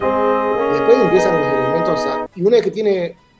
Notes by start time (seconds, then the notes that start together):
0.00 G#3 C4 G#4 D#5
0.54 A#3 C#4
1.15 B3 D#4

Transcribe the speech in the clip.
Y después empiezan los elementos, a- y una vez que tiene,